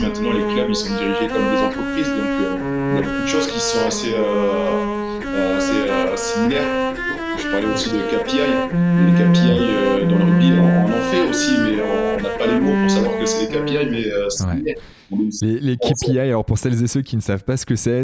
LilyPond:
\new Staff \with { instrumentName = "cello" } { \time 4/4 \tempo 4 = 138 gis2 ais4 c'4 | cis'2 cis4 cis'4 | ais4 gis2. | cis'4. c'8 ais4 c'4 |
f'8 e'8 d'8 c'8 ais4 c'4 | f2 c'4 f4~ | f4 c'4 d'4 a4 | ais8 a8 g4 a4 d4 | }